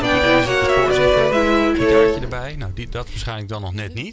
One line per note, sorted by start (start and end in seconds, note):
0.00 0.44 B3
0.00 0.22 D4
0.00 0.45 D5
0.00 0.47 G5
0.24 0.45 E4
0.44 0.87 A#3
0.44 1.32 F#4
0.44 0.88 C#5
0.44 0.68 F#5
0.68 0.89 E5
0.88 1.12 B3
0.88 1.75 B4
0.88 1.31 D5
1.13 1.30 A3
1.30 1.74 G#3
1.30 2.21 E4
1.30 1.75 E5
1.77 2.20 A3
1.77 2.23 A4
1.77 2.21 C#5